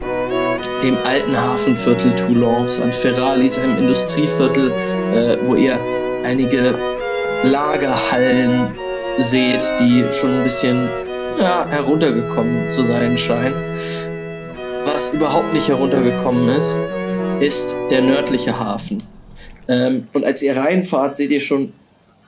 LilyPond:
<<
  \new Staff \with { instrumentName = "violin" } { \time 4/4 \tempo 4 = 103 b'8 cis''8 dis''4 e''2 | dis''2 e''8 dis''8 cis''4~ | cis''4 b'2 dis''4 | f''4 fis''2 ais''4 |
gis''8 fis''8 e''2 dis''4 | e''1~ | e''4 dis''4 e''4 dis''4 | cis''2 b'2 | }
  \new Staff \with { instrumentName = "horn" } { \time 4/4 fis'4 b'2 ais'4 | fis'4 b'2. | ais'4 fis'2 b'4~ | b'4 cis''4 b'4 cis''4 |
dis''4 cis''2 b'4~ | b'1~ | b'2~ b'8 ais'8 b'4~ | b'4 ais'4 fis'2 | }
  \new Staff \with { instrumentName = "horn" } { \time 4/4 dis'8 e'8 fis'4 gis'4 cis'4 | b4 fis'4 b4 gis'4 | fis'8 e'8 dis'2 fis'4 | gis'4 fis'8 e'8 dis'4 fis'8 f'8 |
dis'4 gis'4 fis'2 | gis'1~ | gis'4 fis'4 e'4 fis'4 | gis'4 fis'8 e'8 d'2 | }
  \new Staff \with { instrumentName = "cello" } { \time 4/4 b,4 b8 ais8 gis4 fis4 | b4. ais8 gis8 fis8 e4 | fis4 b,2 b4 | ais8 gis8 ais4 b4 ais4 |
c'4 cis'8 b8 ais4 b4 | e1~ | e4 b4 gis4 fis4 | e4 fis4 b,2 | }
>>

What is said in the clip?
dem alten Hafenviertel Toulons, an Ferralis, einem Industrieviertel, äh, wo ihr einige Lagerhallen seht, die schon ein bisschen ja, heruntergekommen zu sein scheinen. Was überhaupt nicht heruntergekommen ist, ist der nördliche Hafen. Ähm, und als ihr reinfahrt, seht ihr schon,